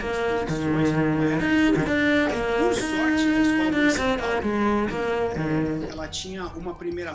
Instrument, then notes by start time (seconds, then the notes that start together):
cello
0.00 A#3
0.48 D#3
1.40 D#4
1.76 D#3
1.86 D4
2.30 A#3
2.79 D#4
3.73 D4
3.97 C4
4.19 A#3
4.42 G#3
4.89 A#3
5.36 D#3